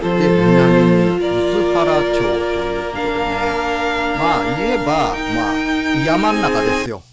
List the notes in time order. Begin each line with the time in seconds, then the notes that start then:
0.00 F3 F4 A4 C5
1.19 A#3 A#4 D5
2.94 D4 F5
5.12 D#4 G5
6.28 C4 G#4 G#5